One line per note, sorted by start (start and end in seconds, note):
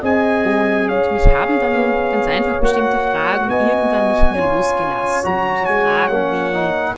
0.00 0.89 C4
0.00 2.62 G#4
0.00 0.87 D#5
0.00 0.88 G#5
0.87 1.73 C#4
0.87 3.48 C#5
0.87 2.62 F5
1.73 2.59 B3
2.59 3.46 A#3
2.59 4.36 F#4
2.59 3.49 F#5
3.47 4.34 B3
3.47 4.32 D#5
3.47 5.23 G#5
4.32 5.21 C#4
4.32 5.23 F4
4.32 6.93 C#5
5.23 5.67 F#3
5.23 6.10 F#4
5.23 5.65 A#5
5.65 6.09 G#3
5.65 6.07 G#5
6.07 6.96 A#3
6.07 6.52 C#4
6.07 6.94 F#5
6.52 6.95 D#4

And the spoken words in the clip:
Und mich haben dann ganz einfach bestimmte Fragen irgendwann nicht mehr losgelassen. Also Fragen wie,